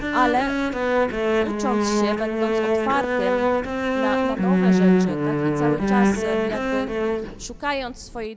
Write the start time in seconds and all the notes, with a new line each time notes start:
0.00 D4
0.39 C#4
0.73 B3
1.11 A3
1.46 G#3
2.18 A3
2.91 B3
3.64 C4
4.37 F#3
5.07 D3
5.78 G3
6.15 A3
6.53 C4
6.87 A3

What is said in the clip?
ale ucząc się, będąc otwartym na, na nowe rzeczy, tak, i cały czas e, jakby szukając swojej